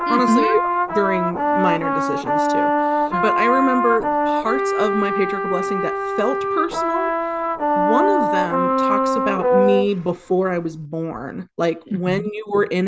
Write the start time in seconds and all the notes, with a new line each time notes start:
0.00 F4
0.89 E4
1.37 D4
1.80 C#4
2.27 D4
3.11 F4
4.02 D4
4.45 G4
6.72 E4
7.59 D4
8.50 C4
9.41 B3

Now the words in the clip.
Honestly, during minor decisions too. Mm. But I remember parts of my patriarchal blessing that felt personal. One of them talks about me before I was born, like when you were in